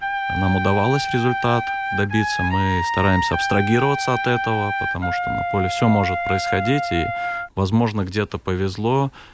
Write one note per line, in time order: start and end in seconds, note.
0.00 2.08 G5
2.09 2.50 G#5
2.50 3.32 A#5
3.32 4.98 G5
5.01 7.49 F5